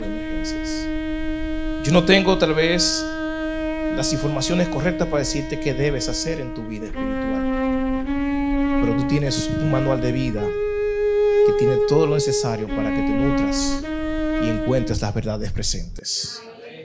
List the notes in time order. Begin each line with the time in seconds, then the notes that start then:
0.00 D#4
6.94 C4
8.05 C#4
9.24 D#4
10.36 G#4
12.67 C#4
13.82 D#4